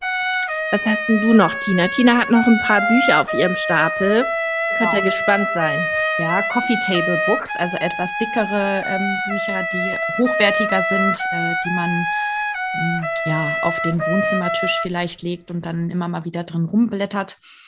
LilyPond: \new Staff \with { instrumentName = "trumpet" } { \time 4/4 \tempo 4 = 129 fis''4 dis''2 cis''4~ | cis''4 fis''4 f''4 dis''4~ | dis''4 e''2. | dis''4. e''8 fis''4 dis''4 |
gis''2. fis''4 | e''2 dis''4 e''4 | fis''4 gis''2 fis''4 | e''2 dis''4 e''4 | }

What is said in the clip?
Was hast denn du noch, Tina? Tina hat noch ein paar Bücher auf ihrem Stapel. Genau. Könnt ihr gespannt sein. Ja, Coffee Table Books, also etwas dickere ähm, Bücher, die hochwertiger sind, äh, die man hm, ja auf den Wohnzimmertisch vielleicht legt und dann immer mal wieder drin rumblättert.